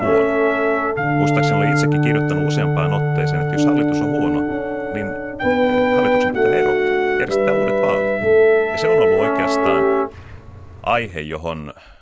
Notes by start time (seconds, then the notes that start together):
0.00 A3 C#4 A4 E5
0.95 D3 D4 F5
1.90 F#5
3.54 D4
4.48 C#4
5.38 B3 B4 G5
6.33 A3 F#4 F#5
7.27 G3 B4 E5
8.21 A3 A4
9.17 C#4
9.62 G4